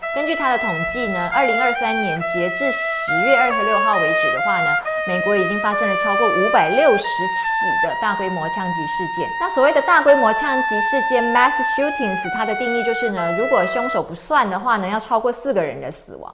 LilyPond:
\new Staff \with { instrumentName = "trumpet" } { \time 4/4 \tempo 4 = 137 e''2. f''4 | g''4 e''2 f''4 | cis''4 dis''4 f''4 dis''4~ | dis''4 d''2 g''4 |
ais''4 a''4 ais''2~ | ais''2. a''4~ | a''2. gis''4 | fis''2 e''2 | }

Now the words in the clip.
根据它的统计呢，二零二三年截至十月二十六号为止的话呢，美国已经发生了超过五百六十起的大规模枪击事件。那所谓的大规模枪击事件 （mass shootings），它的定义就是呢，如果凶手不算的话呢，要超过四个人的死亡。